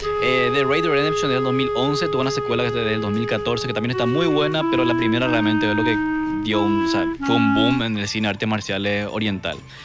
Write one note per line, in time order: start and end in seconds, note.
0.01 3.90 G#4
3.90 4.55 F#4
4.57 5.21 E4
5.21 6.50 D#4
6.50 7.15 E4
7.19 7.81 C#4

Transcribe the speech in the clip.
Eh, The Raid Redemption del 2011 tuvo una secuela que es del 2014 que también está muy buena, pero la primera realmente es lo que dio un, o sea, fue un boom en el cine arte marciales oriental.